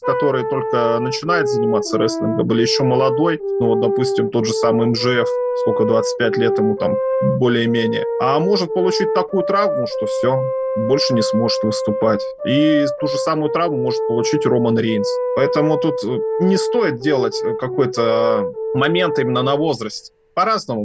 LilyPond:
\new Staff \with { instrumentName = "horn" } { \time 4/4 \tempo 4 = 97 b'8 a'4. gis'4 e'4 | a'4. g'4. a'4 | b'2 g'4 c''4 | ais'2 a'4 d''4 |
c''1 | d''4 c''8 ais'8 a'2 | b'2 a'4. g'8 | a'8 fis'8 b'4 a'2 | }